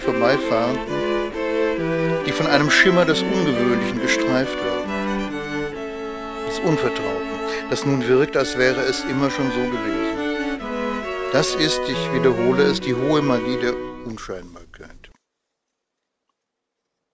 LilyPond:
<<
  \new Staff \with { instrumentName = "violin" } { \time 4/4 \tempo 4 = 136 c''2 d''4 c''4 | b'4 d''4 e''4 d''4~ | d''4 c''4 d''4 e''8 fis''16 g''16 | fis''4 e''2.~ |
e''2. fis''4~ | fis''4 g''4 e''4 fis''4 | e''2 dis''4 cis''4~ | cis''4 b'2. | }
  \new Staff \with { instrumentName = "violin" } { \time 4/4 g'4 a'4 b'4 a'4 | g'4. f'8 e'4 a'4 | g'8 f'8 e'4 fis'4 b'4 | a'1~ |
a'1~ | a'4 b'4. a'4. | b'4 cis''4. b'4. | ais'4 fis'2. | }
  \new Staff \with { instrumentName = "viola" } { \time 4/4 e'2 f'4 e'4~ | e'4 d'4 c'2 | b4 c'8 e'8 d'2~ | d'4 cis'2.~ |
cis'2. d'4~ | d'2 e'4 d'8 cis'8 | b4 fis'2 gis'4 | fis'8 e'8 dis'2. | }
  \new Staff \with { instrumentName = "cello" } { \time 4/4 c'4 a4 gis4 a4 | e4 b4 c'4 fis4 | g4 a4 b4 g4 | d4 a2.~ |
a2. d'4 | cis'4 b4 cis'4 d'4 | gis4 ais4 b4 e4 | fis4 b,2. | }
>>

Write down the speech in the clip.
vorbeifahrenden, die von einem Schimmer des Ungewöhnlichen gestreift werden, des Unvertrauten, das nun wirkt, als wäre es immer schon so gewesen. Das ist, ich wiederhole es, die hohe Magie der Unscheinbarkeit.